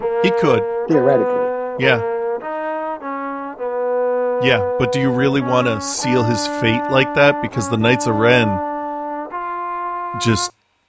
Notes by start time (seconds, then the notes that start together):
0.00 A#3
0.91 B3
1.80 A#3
2.40 D#4
3.00 C#4
3.57 B3
5.37 C#4
6.00 D4
7.51 C#4
7.79 D4
9.31 F4